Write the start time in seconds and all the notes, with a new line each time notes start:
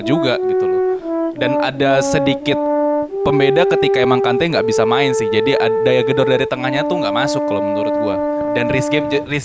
0.00 E4
0.30 F#4
1.00 E4
1.36 D4
1.71 C#4
2.40 D4
3.08 G4
4.50 A4
6.54 D4